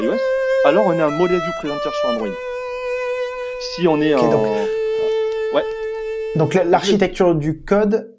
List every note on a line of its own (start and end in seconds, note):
0.00 1.08 C5
1.08 1.63 E5
1.65 2.19 D5
2.19 3.85 B4
3.85 6.88 A4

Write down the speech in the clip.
iOS, alors on est un modèle view présenteur sur Android. Si on est okay, en... ouais. Donc l'architecture du code